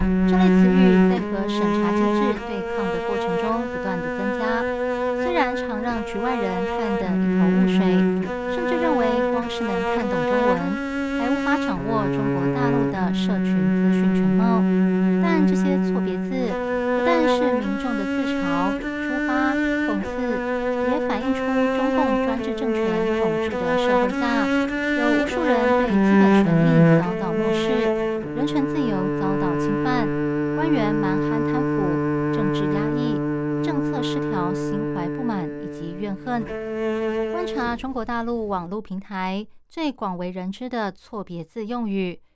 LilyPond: \new Staff \with { instrumentName = "cello" } { \time 4/4 \tempo 4 = 51 fis4 gis4 ais4 b4~ | b4 ais4 fis4 b4 | ais8 b8 cis'4 cis4 fis4~ | fis2 b4 cis'4 |
d'4 b4 c'4 a4 | b8 cis'8 d'8 b8 g8 e8 a4 | d1~ | d2. a4 | }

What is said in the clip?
这类词语在和审查机制对抗的过程中不断的增加。虽然常让局外人看得一头雾水，甚至认为光是能看懂中文，还无法掌握中国大陆的社群资讯全貌，但这些错别字不但是民众的自嘲、抒发、讽刺，也反映出中共专制政权统治的社会下，有无数人对基本权益遭到漠视，人权自由遭到侵犯，官员蛮憨贪腐，政治压抑。政策失调，心怀不满以及怨恨。观察中国大陆网络平台最广为人知的错别字用语，